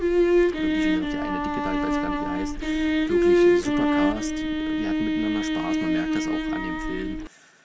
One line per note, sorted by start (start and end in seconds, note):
0.00 0.52 F4
0.53 1.01 D#4
1.01 2.56 D4
2.61 3.09 D#4
3.09 3.61 F4
3.64 4.14 D4
4.14 7.25 D#4